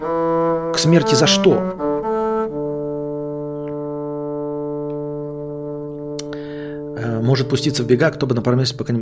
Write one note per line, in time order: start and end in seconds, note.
0.00 0.99 E3
0.99 1.23 A3
1.23 1.48 G3
1.48 1.73 F#3
1.77 2.01 D3
2.01 2.47 A3
2.47 8.92 D3